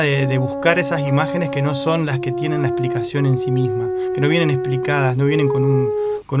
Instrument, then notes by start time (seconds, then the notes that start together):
horn
0.00 C#4
2.08 F4
3.12 F#4
5.17 G#4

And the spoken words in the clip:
de, buscar esas imágenes que no son las que tienen la explicación en sí misma, que no vienen explicadas, no vienen con un, con